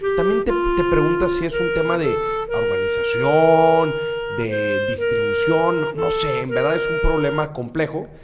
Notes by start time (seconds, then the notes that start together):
0.00 G4
0.46 F4
1.50 A#4
2.00 A4
2.48 A#4
4.48 C5
4.98 A#4
5.95 A4
6.48 A#4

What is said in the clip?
también te, te preguntas si es un tema de organización, de distribución. No sé, en verdad es un problema complejo.